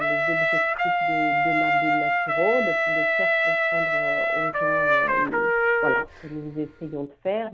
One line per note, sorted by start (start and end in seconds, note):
0.00 0.75 E5
0.78 2.28 F5
2.28 4.53 E5
4.53 5.08 D5
5.08 5.26 C5
5.32 6.07 A#4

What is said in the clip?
les objectifs de, de, ma bulle naturelle, de, de, faire comprendre euh, aux gens euh, voilà ce que nous essayons de faire.